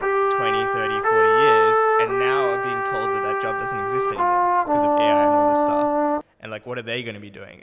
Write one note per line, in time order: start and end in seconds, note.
0.01 1.03 G4
1.03 2.07 A4
2.08 4.15 G4
4.17 4.66 F4
4.66 6.21 D4